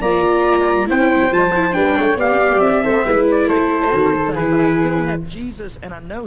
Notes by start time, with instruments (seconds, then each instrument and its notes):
0.00 tuba A#3, viola F4, flute D5, trumpet A#5
0.86 tuba C4, viola E4, flute C5, trumpet G5
1.31 tuba F3, viola F4, trumpet A5
1.55 viola E4
1.71 tuba G3, viola D4, flute B4, trumpet G5
1.96 tuba A3, flute C#5
2.16 tuba B3, viola G4, flute D5, trumpet F5
2.59 tuba C4, trumpet E5
2.83 viola A4, flute C5
3.05 tuba G#3, viola E4, flute B4
3.30 trumpet D5
3.47 tuba A3, flute A4, trumpet C5
3.89 tuba D#3, viola F#4
4.16 viola A4
4.33 tuba E3, viola E4, flute G#4, trumpet B4